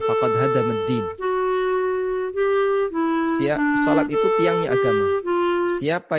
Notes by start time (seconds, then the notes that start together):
0.00 A4
1.18 F#4
2.33 G4
2.90 E4
3.54 D4
4.09 A4
4.67 G4
5.22 F4